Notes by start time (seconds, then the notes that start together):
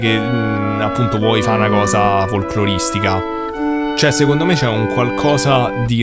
0.00 A#3 C#4 C#5 F#5
0.61 E5
1.16 B3 F#4 B4 D5
2.34 C#4 E4 E5
3.00 A4
3.52 D4 F#5
4.71 G3 B4 G5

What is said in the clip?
che mh, appunto vuoi fare una cosa folcloristica. Cioè, secondo me c'è un qualcosa di